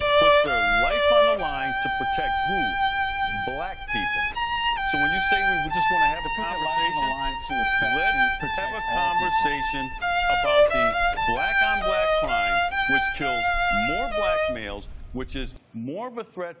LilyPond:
\new Staff \with { instrumentName = "violin" } { \time 4/4 \tempo 4 = 132 d''4 f''4 d''4 g''4~ | g''1~ | g''8 gis''4 ais''4 g''4.~ | g''8 a''4 ais''2~ ais''8~ |
ais''8 g''2 a''4.~ | a''2 f''4 d''8 e''8 | f''8 a''8 g''4 dis''4 f''4 | g''4 f''2 dis''4 | }